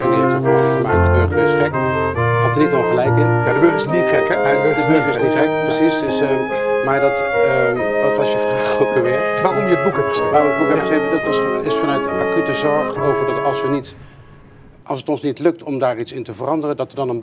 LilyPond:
<<
  \new Staff \with { instrumentName = "trumpet" } { \time 4/4 \tempo 4 = 139 g'8 f'8 g'4 f'4 ais'4 | c''4 d''4 c''4 ais'4~ | ais'4 dis''4 f''2 | g''2 gis''2 |
f''2 dis''4 gis''4~ | gis''4 dis''4 e''4 cis''4 | e''4 dis''2 cis''4 | dis''2 cis''2 | }
  \new Staff \with { instrumentName = "horn" } { \time 4/4 f'4 e'4 c'4 f'4 | g'8 a'8 ais'4 a'4 f'4 | ais'8 a'8 g'4 c''4 ais'4~ | ais'2 gis'4 c''4 |
cis''2 c''2~ | c''2 cis''4 gis'4 | cis''8 b'8 a'4 gis'8 fis'8 e'4 | a'4 gis'2. | }
  \new Staff \with { instrumentName = "trombone" } { \time 4/4 c'4 ais4 a4 ais4 | dis'4 f'4. dis'8 d'4~ | d'4 dis'2 d'4 | dis'2. gis'4~ |
gis'4 ais'4 dis'2~ | dis'4 gis'2 e'8 dis'8 | cis'2 c'4 cis'4~ | cis'4. c'8 e'2 | }
  \new Staff \with { instrumentName = "tuba" } { \time 4/4 c2 f,4 d4 | c4 ais,4 f4 ais,4 | g4 c'8 ais8 gis4 ais4 | dis4 dis'4 c'4 gis4 |
cis'4 ais4 gis2~ | gis2 cis4 cis'8 b8 | a8 gis8 fis4 gis4 a8 gis8 | fis4 gis4 cis2 | }
>>